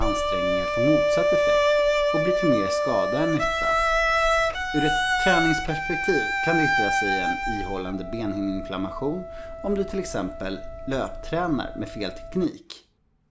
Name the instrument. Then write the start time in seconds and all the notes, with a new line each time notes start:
violin
0.01 D5
3.39 E5
4.54 F#5
5.68 G5
7.92 E5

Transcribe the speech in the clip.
ansträngningar får motsatt effekt och blir till mer skada än nytta. Ur ett träningsperspektiv kan det yttra sig i en ihållande benhinneinflammation om du till exempel löptränar med fel teknik.